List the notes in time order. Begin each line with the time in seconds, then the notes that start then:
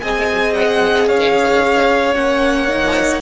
0.00 C4 G#4 D#5 G#5
0.54 F#5
1.07 C#4 C#5 F5
2.14 A#3 C#4 F#5
2.68 D#4